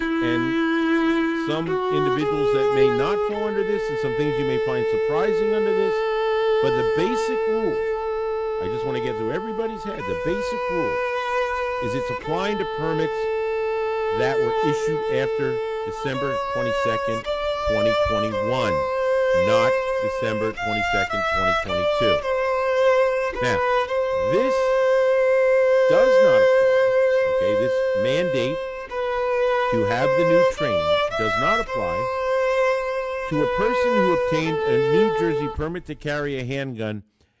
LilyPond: \new Staff \with { instrumentName = "violin" } { \time 4/4 \tempo 4 = 54 e'4. fis'8 gis'4 a'4~ | a'1~ | a'4 b'2 a'4~ | a'2~ a'8 cis''4 d''8~ |
d''8 c''2 f''8 e''8 d''8 | c''4 b'8 c''2~ c''8~ | c''2 b'4 c''8 d''8 | e''8 c''4. b'4 a'4 | }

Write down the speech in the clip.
and some individuals that may not fall under this and some things you may find surprising under this. But the basic rule, I just want to get through everybody's head. The basic rule is it's applying to permits that were issued after December 22nd, 2021, not December 22nd, 2022. Now, this does not apply, okay? This mandate to have the new training does not apply to a person who obtained a New Jersey permit to carry a handgun